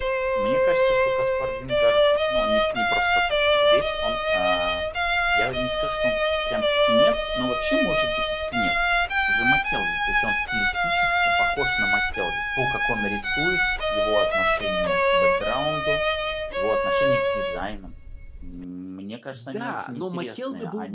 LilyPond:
\new Staff \with { instrumentName = "violin" } { \time 4/4 \tempo 4 = 109 c''2. d''4 | dis''4 f''4 d''4 dis''4~ | dis''4 f''4 dis''2 | d''4 dis''2~ dis''8 f''8~ |
f''8 g''4 gis''4. fis''8 f''8~ | f''4 fis''4 gis''2 | fis''4 dis''4 e''8 dis''8 cis''4 | dis''2 cis''2 | }